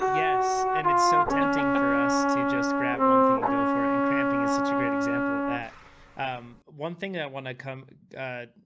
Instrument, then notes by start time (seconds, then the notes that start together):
trombone
0.00 F#4
0.83 F4
1.29 C#4
2.97 C4
3.46 C#4